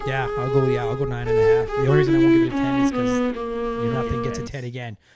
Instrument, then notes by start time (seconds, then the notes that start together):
viola
0.00 G#4
1.25 A4
1.68 G#4
1.88 F#4
2.06 E4
2.51 C#4
2.92 B3
3.34 A#3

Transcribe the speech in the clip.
Yeah, I'll go. Yeah, I'll go nine and a half. The only reason I won't give it a ten is because don't nothing get gets a ten again.